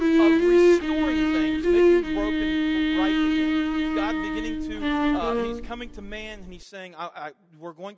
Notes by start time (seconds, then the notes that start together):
0.00 E4
0.40 F4
0.81 D#4
1.63 F4
2.02 D#4
4.80 D4
5.21 A#3